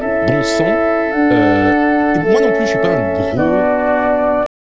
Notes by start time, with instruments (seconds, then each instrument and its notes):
0.00 tuba C#4, horn E4, oboe A4, flute E5
1.12 tuba D4, horn D4, flute F#5
2.21 tuba A3, horn C#4, flute E5
3.35 tuba B3, horn D4, oboe F#4, flute D5